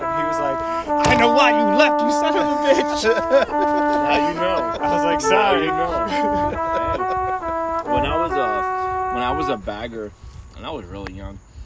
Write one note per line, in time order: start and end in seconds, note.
0.00 0.86 E4
0.86 3.04 D4
3.04 3.47 E4
3.50 4.35 D4
4.35 4.78 E4
4.79 5.23 D4
5.23 5.44 A4
5.47 5.66 G4
5.66 5.88 F#4
5.90 6.09 E4
6.09 6.53 D4
6.54 6.98 E4
6.98 7.41 F#4
7.41 7.85 E4
7.85 8.07 D4
8.08 8.29 E4
8.29 9.61 F#4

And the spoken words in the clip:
And he was like, I know why you left, you son of a bitch. Now you know. I was like, Now sorry. you know. Hey. When I was a when I was a bagger, and I was really young,